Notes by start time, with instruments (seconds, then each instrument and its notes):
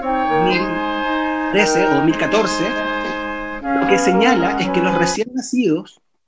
0.00 bassoon C4, clarinet D#4, oboe C#5, flute G5
0.28 bassoon A#3
0.52 bassoon G#3, oboe C5, flute G#5
1.02 bassoon D#4
1.55 bassoon D#3, oboe A#4, flute G5
2.06 bassoon G#3, oboe C5, flute G#5
3.60 clarinet C#4, bassoon C#4, oboe G#4, flute F5
3.85 bassoon B3
4.10 bassoon A#3, oboe A#4
4.36 bassoon G#3, flute F#5
4.61 bassoon F#3, oboe B4, flute G#5
4.89 bassoon F3